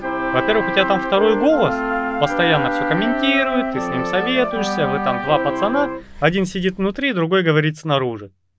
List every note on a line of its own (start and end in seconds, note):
0.00 0.75 C3
0.00 1.13 E4
0.00 1.50 G4
0.00 1.47 C5
0.75 1.12 C4
1.14 1.50 A#3
1.14 1.51 D4
1.47 2.25 A3
1.47 2.24 C4
1.47 2.23 F4
1.47 2.97 F5
2.23 3.01 B3
2.23 3.37 D4
2.23 3.73 G4
2.99 3.76 C4
2.99 3.74 E5
3.38 4.11 C4
3.73 4.51 F3
3.73 4.48 A4
3.73 5.25 D5
4.11 4.30 B3
4.31 4.50 A3
4.50 5.22 G3
4.50 5.26 B3
4.50 6.00 G4
5.22 5.97 C3
5.22 6.01 E4
5.22 6.02 C5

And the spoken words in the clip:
Во-первых, у тебя там второй голос, постоянно все комментирует, ты с ним советуешься, вы там два пацана, один сидит внутри, другой говорит снаружи.